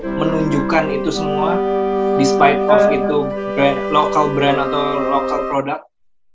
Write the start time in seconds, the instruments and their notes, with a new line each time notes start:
0.00 bassoon C3, clarinet G3, viola E4, flute C5
0.84 viola G4
1.10 bassoon G3, clarinet B3, flute D5
3.31 clarinet G4, viola B4
4.43 bassoon C4, viola C5, flute D#5